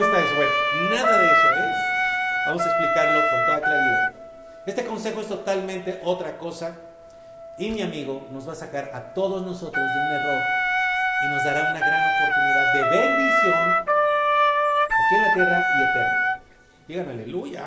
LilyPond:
\new Staff \with { instrumentName = "trumpet" } { \time 4/4 \tempo 4 = 117 d''2 e''4 fis''4~ | fis''4 e''2 fis''4 | e''1~ | e''1~ |
e''2. fis''4~ | fis''2. g''4 | fis''4 e''2 d''4~ | d''4 a''4 fis''2 | }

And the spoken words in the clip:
está eso? Bueno, nada de eso es. Vamos a explicarlo con toda claridad. Este consejo es totalmente otra cosa y mi amigo nos va a sacar a todos nosotros de un error y nos dará una gran oportunidad de bendición aquí en la tierra y eterna. Digan aleluya,